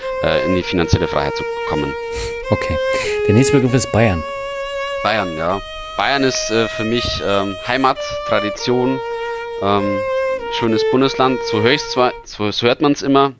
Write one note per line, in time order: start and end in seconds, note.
0.00 0.60 C5
0.60 2.43 A#4
2.43 3.04 C5
3.04 3.65 G#4
3.65 5.49 C#5
5.50 7.95 D#5
7.95 8.57 D5
8.58 9.77 A#4
9.77 10.39 C5
10.39 10.68 A#4
10.68 10.99 A4
11.01 12.23 A#4